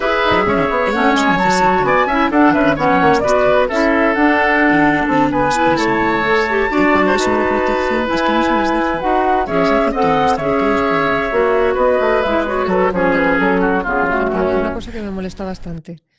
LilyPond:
<<
  \new Staff \with { instrumentName = "flute" } { \time 4/4 \tempo 4 = 130 e''2 fis''8 gis''8 a''4 | gis''4 fis''8 e''8 fis''4 d''4 | e''4 fis''2 a''8 gis''8~ | gis''8 a''2.~ a''8~ |
a''4. gis''2 fis''8~ | fis''8 e''4 fis''4 e''4.~ | e''4. dis''4 e''8 cis''8 b'8 | cis''8 b'8 a'4 gis'8 fis'4. | }
  \new Staff \with { instrumentName = "oboe" } { \time 4/4 b'4 cis''2. | d''8 e''8 a'8 b'8 cis''4 b'4 | a'2.~ a'8 b'8~ | b'8 cis''2 d''8. c''16 b'8~ |
b'1~ | b'8 cis''4 dis''4 cis''4.~ | cis''4. b'2 a'8 | gis'4. fis'8 f'4 cis'4 | }
  \new Staff \with { instrumentName = "clarinet" } { \time 4/4 gis'2 cis'4 fis'4~ | fis'8 e'8 d'4 cis'4 fis'4 | e'4 d'2. | e'4. a'8 g'8 fis'4.~ |
fis'4. e'2 fis'8~ | fis'8 gis'4 a'4 gis'4.~ | gis'8 fis'2 e'8 fis'4 | cis'2 b8 a4. | }
  \new Staff \with { instrumentName = "bassoon" } { \time 4/4 e'8 dis'8 cis'8 b8 a8 gis8 fis4 | b8 cis'8 d'8 cis'8 b8 ais8 b4 | cis'4 d'2 c'8 b8~ | b8 a2 d'4 dis'8~ |
dis'4. e'2 dis'8~ | dis'8 cis'4 c'4 cis'4.~ | cis'8 ais4 b8 a8 gis4 fis8 | f4 fis4 cis4 fis,4 | }
>>